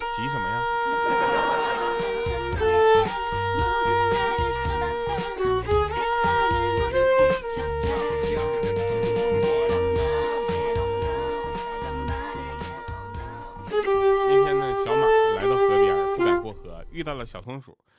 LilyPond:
\new Staff \with { instrumentName = "violin" } { \time 4/4 \tempo 4 = 117 ais'1~ | ais'4 a'4 ais'2~ | ais'2~ ais'8 fis'8 gis'8 ais'8~ | ais'4. c''4 ais'4.~ |
ais'1~ | ais'1~ | ais'2~ ais'8. gis'16 g'4~ | g'4 a'4 g'4. f'8 | }